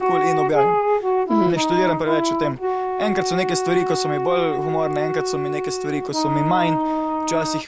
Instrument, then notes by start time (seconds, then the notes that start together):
saxophone
0.00 F#4
0.52 G#4
1.00 F#4
1.26 E4
1.52 D#4
2.02 E4
2.56 F#4
6.09 D#4